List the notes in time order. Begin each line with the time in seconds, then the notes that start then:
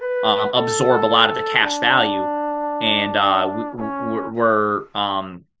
0.00 B4
0.55 A4
1.61 D4
3.80 C#4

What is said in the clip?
um, absorb a lot of the cash value, and uh, we, we're, um,